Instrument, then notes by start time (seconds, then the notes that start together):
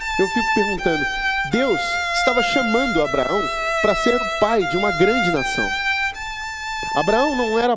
violin
0.00 A5
0.78 G5
1.51 F5
3.04 E5
4.60 F5
5.35 G5
6.14 A5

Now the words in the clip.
eu fico perguntando: Deus estava chamando Abraão para ser o pai de uma grande nação. Abraão não era